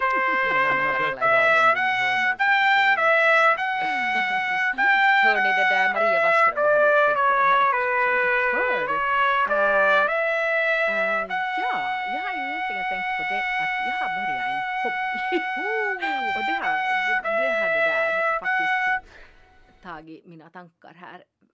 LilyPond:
\new Staff \with { instrumentName = "trumpet" } { \time 4/4 \tempo 4 = 101 c''2 e''4 fis''4 | g''4 e''4 fis''2 | g''4 fis''4 e''4 d''4 | cis''4 b'2 cis''4 |
d''4 e''2 fis''4~ | fis''1~ | fis''2. g''4 | fis''4 e''2 fis''4 | }